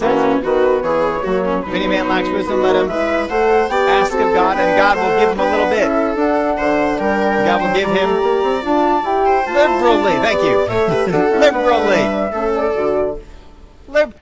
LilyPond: <<
  \new Staff \with { instrumentName = "flute" } { \time 4/4 \tempo 4 = 146 fis'4 b'4 cis''2 | b'2. e''4 | fis''4 g''4 a''4 g''4 | fis''4 g''8 fis''8 e''4 fis''4~ |
fis''4 g''2 ais''4~ | ais''4 a''4 g''4 a''4~ | a''4 d''4 e''4 fis''4~ | fis''4 e''4. d''4. | }
  \new Staff \with { instrumentName = "viola" } { \time 4/4 cis'4 fis'4 gis'4 fis'8 cis'8 | dis'2 fis'4 b'4 | c''4 d''4 a'4 b'4 | c''4 b'4 a'2 |
c''4 ais'4. c''8 d''4~ | d''2~ d''8 c''4. | d''2 cis''8 b'8 a'4 | b'2 a'2 | }
  \new Staff \with { instrumentName = "horn" } { \time 4/4 ais4 b2 ais4 | fis2 dis'4 e'4 | a'4 g'4 fis'8 e'8 d'4 | a'4 d'4 e'4 d'4~ |
d'2. g'4~ | g'4 f'4 g'4 f'4~ | f'8 e'8 g'4 a'8 g'8 fis'8 e'8 | d'2 cis'4 fis'4 | }
  \new Staff \with { instrumentName = "bassoon" } { \time 4/4 e4 dis4 e4 fis4 | b,2 b8 ais8 gis4 | a4 b4 c'4 b4 | a4 b4 cis'4 d'4 |
d4 g4. fis8 g8 a8 | ais8 c'8 d'4 e'4 f'8 e'8 | d'8 c'8 b4 a4 d'8 cis'8 | b8 a8 g4 a4 d4 | }
>>